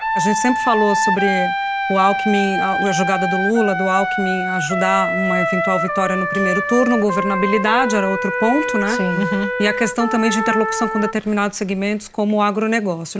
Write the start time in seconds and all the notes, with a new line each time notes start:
0.00 A5
1.17 G5
3.53 F#5
4.69 E5
5.87 D5
7.09 C5
7.65 B4
9.98 A4